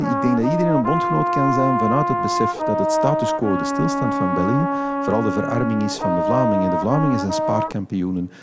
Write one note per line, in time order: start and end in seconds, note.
0.00 0.41 C#4
0.41 0.84 D#4
0.84 2.55 F4
2.58 3.42 D#4
3.42 5.99 C#4
6.00 6.86 D#4
6.86 7.27 C#4
7.27 7.70 D#4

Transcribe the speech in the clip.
Ik denk dat iedereen een bondgenoot kan zijn vanuit het besef dat het status quo, de stilstand van België, vooral de verarming is van de Vlamingen. De Vlamingen zijn spaarkampioenen.